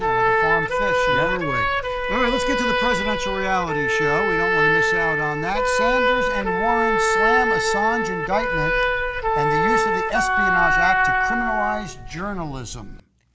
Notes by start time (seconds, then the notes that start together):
0.00 A4
0.69 B4
1.40 C#5
1.83 B4
3.68 A4
5.54 B4
6.44 A4
8.30 B4
9.22 A4
10.12 F#4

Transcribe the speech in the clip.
Yeah, like a farm fish in Yeah. Norway. All right, let's get to the presidential reality show. We don't want to miss out on that. Sanders and Warren slam Assange indictment and the use of the Espionage Act to criminalize journalism.